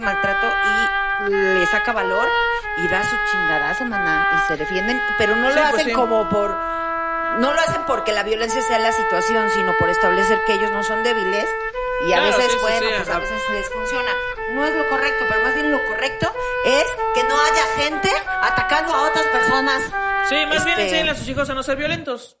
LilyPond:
\new Staff \with { instrumentName = "oboe" } { \time 4/4 \tempo 4 = 92 g'2 gis'4 ais'4 | gis'2 g'4 gis'4~ | gis'4 e'2.~ | e'4 a'2.~ |
a'2 b'2 | c''4 b'4 a'2~ | a'4 b'4 a'4. g'8 | fis'4 a'4. g'4 fis'8 | }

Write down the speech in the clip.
maltrato y le saca valor y da su chingadazo, maná, y se defienden, pero no Sí, lo pues hacen sí. como por, no lo hacen porque la violencia sea la situación, sino por establecer que ellos no son débiles y a Claro, veces, sí, bueno, sí, pues a veces les funciona. No es lo correcto, pero más bien lo correcto es que no haya gente atacando a otras personas. Sí, más bien Este, enseñan a sus hijos a no ser violentos.